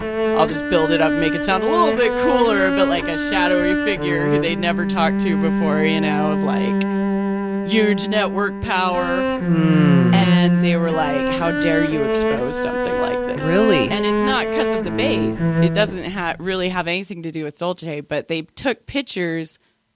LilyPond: \new Staff \with { instrumentName = "cello" } { \time 4/4 \tempo 4 = 121 a4 d'2 a4 | b4 cis'4 d'2 | d4 g2.~ | g1~ |
g2 c'4 f4~ | f2 c'4 d'4 | a4 b2 c'4 | gis4 a4 a,4 e4 | }